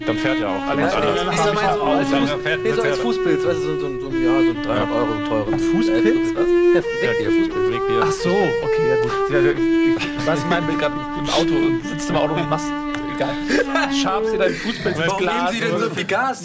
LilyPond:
\new Staff \with { instrumentName = "viola" } { \time 4/4 \tempo 4 = 132 dis'4 cis'4 gis'2 | cis'4 fis'2.~ | fis'4 e'4 d'2 | e'2 f'4 ais'4 |
e'8 fis'8 g'4 ais'4 a'4 | g'8 f'8 e'4 d'2~ | d'4 e'4 d'2~ | d'2 cis'4 a4 | }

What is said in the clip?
dann fährt ja auch Alexa, nee. Nee, ich meine so als, Fuß, nee, so als Fußpilz, weißt du, so, so, so, ein- ja, so ein 300 Euro teuren Fußpilz? Was? Ja, Wegbier, Fußpilz. Wegbier. Ach so, okay, ja gut. Ja, ich, ich weiß mein Bild gerade im Auto und sitzt im Auto und machst, egal. Schabst dir deinen Fußpilz ins Warum Glas. nehmen Sie denn so viel Gas?